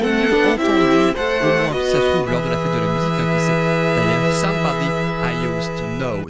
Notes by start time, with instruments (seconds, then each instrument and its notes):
0.00 cello A3, viola C4, violin A4 F#5
0.30 cello B3, viola D4
0.57 cello C4, viola E4, violin G4 E5
1.14 cello A3, viola A4, violin C5 F#5
1.43 viola G4
1.57 viola A4
1.70 cello B3, viola F#4, violin B4 D#5
2.26 cello E3, viola G#4, violin E5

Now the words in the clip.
au mieux entendu au moins ça se trouve lors de la fête de la musique, hein, qui sait d'ailleurs Somebody I Used to Know.